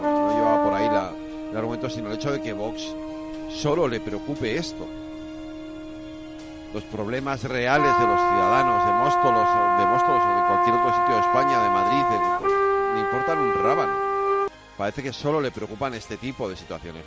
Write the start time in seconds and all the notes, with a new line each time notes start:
0.00 D4
1.03 D#4
7.75 F4
12.43 G4